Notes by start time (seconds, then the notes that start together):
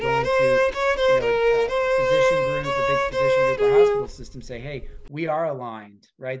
0.00 A#4
0.23 C5
0.73 C#5
0.96 C5
1.20 A#4
1.68 C5
2.63 C#5
3.12 C5
3.57 G#4